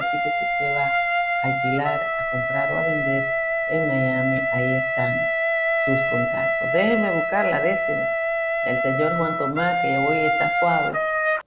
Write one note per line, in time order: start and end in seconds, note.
0.00 1.82 F5
1.84 9.55 E5
9.55 10.91 F5
10.93 11.38 D#5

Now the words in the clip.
Así que si usted va alquilar, a comprar o a vender en Miami, ahí están sus contactos. Déjenme buscar la décima del señor Juan Tomás, que ya voy está suave.